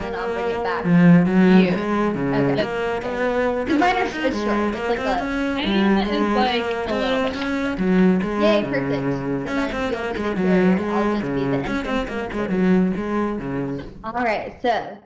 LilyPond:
\new Staff \with { instrumentName = "cello" } { \time 4/4 \tempo 4 = 139 ais2 f4 fis4 | gis4 cis4 ais4 b4~ | b8 cis'16 b16 ais8 dis'8 gis4 ais8 c'8 | cis'4 g4 gis4 ais4 |
c'4 cis'4 fis4 gis4 | cis2 cis'8 c'8 ais8 gis8 | fis4 gis4 cis4 cis'8 c'8 | ais8 gis8 fis4 gis4 cis4 | }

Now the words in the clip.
then I'll bring it back? Yeah. Okay. Let's do it. Because mine are sh- it's short. It's like a Mine is like a little bit longer. yay, perfect. So then you'll be the carrier. I'll just be the entrance and the close. All right. So